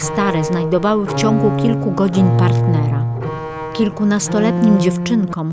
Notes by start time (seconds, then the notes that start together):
0.01 D#3
1.09 C#3
2.15 A#2
3.24 D#3
4.28 F3